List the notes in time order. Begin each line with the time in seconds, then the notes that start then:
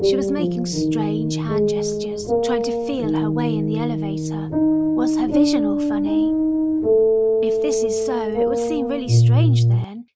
0.00 G3
0.38 F3
0.72 D#3
1.48 G#3
2.28 A#3
2.99 D#3
4.52 D#4
5.31 D4
6.05 D#4
6.83 A3
8.34 A#3
9.07 A#2